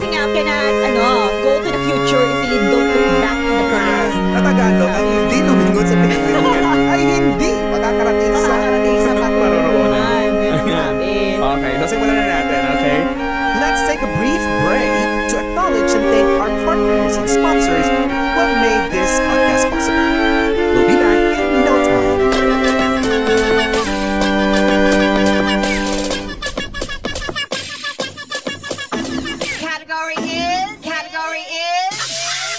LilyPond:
<<
  \new Staff \with { instrumentName = "violin" } { \time 4/4 \tempo 4 = 73 dis''2 f''2~ | f''4 dis''2 f''4~ | f''4 dis''2.~ | dis''2 f''2 |
g''4 gis''2 cis''4 | dis''4 f''4 g''4 gis''4 | g''4 f''2 e''4 | fis''4 g''2. | }
  \new Staff \with { instrumentName = "violin" } { \time 4/4 c''2 cis''4 gis'4 | ais'2 gis'2~ | gis'1~ | gis'1 |
ais'4 c''2 f'8 g'8 | gis'2 ais'4 c''4 | ais'8 a'4. g'2 | a'4 b'2. | }
  \new Staff \with { instrumentName = "viola" } { \time 4/4 gis'2. cis'4~ | cis'2 c'4 cis'4~ | cis'4 c'2.~ | c'2 cis'2~ |
cis'4 dis'2 cis'4 | c'4 cis'2 dis'4 | e'4 f'4 d'4 c'4~ | c'4 d'2. | }
  \new Staff \with { instrumentName = "cello" } { \time 4/4 gis2 cis4 cis'8 c'8 | ais8 gis8 fis4 gis8 fis8 f8 dis8 | cis4 gis2.~ | gis2 cis'4 c'4 |
ais4 gis2 ais4 | gis4 cis'8 c'8 ais4 c'4 | cis'4 d'4 b4 c'4 | a4 g2. | }
>>